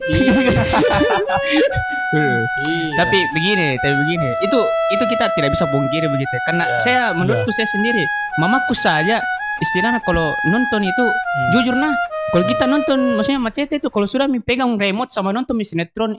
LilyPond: \new Staff \with { instrumentName = "clarinet" } { \time 4/4 \tempo 4 = 144 c''2 d''4 cis''4 | fis''2. a''4 | gis''4 fis''4 e''2~ | e''2. fis''4~ |
fis''4. b'8 gis''2 | fis''4 gis''4 fis''8 gis''8 a''4 | gis''2 fis''4 f''4 | fis''8 f''8 dis''2 cis''4 | }